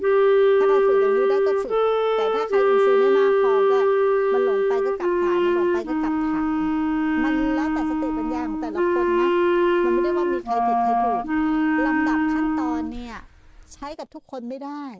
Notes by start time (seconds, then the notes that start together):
0.00 G4
1.66 A4
2.49 G4
4.98 F4
5.83 D#4
8.74 F4
10.42 A#3
11.24 D#4